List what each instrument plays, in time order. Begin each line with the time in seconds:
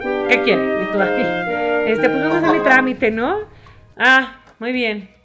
0.00 tuba B3, horn D4, clarinet G4, trumpet G5
0.25 trumpet F5
0.49 tuba C4, horn D#4, trumpet D#5
0.75 tuba G3
0.96 tuba G#3, clarinet C5, trumpet F5
1.22 tuba F3
1.45 tuba A#3, horn D4, clarinet A#4
1.93 tuba D#3, horn D#4, trumpet G5
2.44 tuba G#3, clarinet G#4, trumpet C5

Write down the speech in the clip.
¿qué quiere? Y tú ahí, este, pues vamos a hacer mi trámite, ¿no? Ah, muy bien.